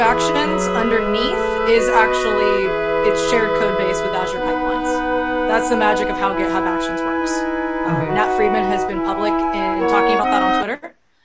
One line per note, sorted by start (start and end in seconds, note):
0.00 0.43 E3
0.00 1.73 G#4
0.00 9.79 B4
0.00 1.73 E5
0.43 0.86 F#3
0.86 1.29 G#3
1.29 1.73 A3
1.73 2.60 B3
1.73 2.61 F#4
1.73 2.60 D#5
2.61 4.33 E3
2.61 4.35 G#4
2.61 4.33 E5
4.33 6.29 B3
4.33 6.32 D#4
4.33 6.29 F#5
6.30 7.18 E4
6.30 8.05 E4
6.30 8.03 G#5
7.18 8.91 D#4
8.04 8.89 F#4
8.04 8.91 F#5
8.89 10.19 E4
8.89 9.77 E4
8.96 9.79 G#5
9.77 10.20 A#3
9.77 10.23 C#5
9.77 10.63 F#5
10.20 10.63 C4
10.20 10.63 D#4
10.20 10.63 D#5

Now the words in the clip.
Actions underneath is actually it's shared code base with Azure pipelines. That's the magic of how GitHub Actions works. Um, mm-hmm. Nat Friedman has been public in talking about that on Twitter.